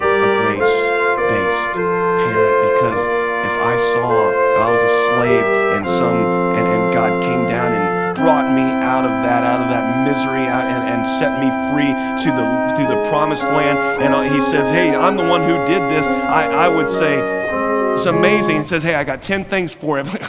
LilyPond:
<<
  \new Staff \with { instrumentName = "trumpet" } { \time 4/4 \tempo 4 = 103 d''4 f''4 d''4 c''4~ | c''4 d''2 c''4 | d''4 e''4 f''2~ | f''2 g''2~ |
g''1~ | g''2 gis''4 f''4 | gis''4. fis''8 f''2~ | f''4 dis''2 cis''4 | }
  \new Staff \with { instrumentName = "horn" } { \time 4/4 ais'4 c''4. ais'8 a'4 | c''4 ais'2 c''4 | ais'2 a'2~ | a'4 c''2.~ |
c''1~ | c''2. gis'4~ | gis'1 | ais'2 gis'8 fis'8 f'4 | }
  \new Staff \with { instrumentName = "trombone" } { \time 4/4 g'4 f'2.~ | f'1~ | f'4 g'4 c'2~ | c'4 a'4 e'2~ |
e'1~ | e'4 dis'2 cis'4 | dis'8 cis'8 dis'4 cis'2~ | cis'2 c'4 gis4 | }
  \new Staff \with { instrumentName = "tuba" } { \time 4/4 g4 a4 ais4 f4 | a4 ais2 a4 | ais4 g4 f2~ | f2 c'2~ |
c'1~ | c'2 gis4 cis'4 | c'2 cis'4. c'8 | ais8 gis8 fis4 gis4 cis4 | }
>>